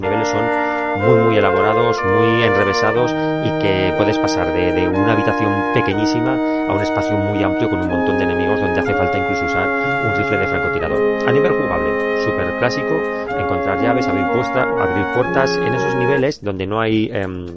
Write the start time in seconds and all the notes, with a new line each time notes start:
0.02 A#3 D4 A#4 F5
0.99 A3 C4 C5
1.47 F4
1.96 A#3 A#4 D5
2.94 D#3 D#4 G5
3.95 D#4
4.90 D4 F4 G#5
5.90 D#4 F#5
7.87 C4 G#4 G#5
8.85 C#4 F5
9.83 C#3
10.79 G#3 C4 D#5
13.27 C#4 F5
13.78 C4
14.26 A#3 A#4
14.76 F#5
15.22 F3 G#4 G#5
15.73 F#3 A#4